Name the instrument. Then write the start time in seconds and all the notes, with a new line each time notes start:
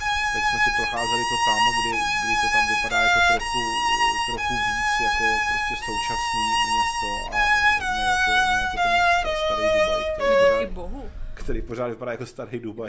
violin
0.00 G#5
0.96 A#5
1.92 G#5
2.90 F5
3.39 A#5
4.37 G#5
5.81 A#5
7.32 G#5
7.80 F#5
8.76 F5
9.24 D#5
10.19 C#5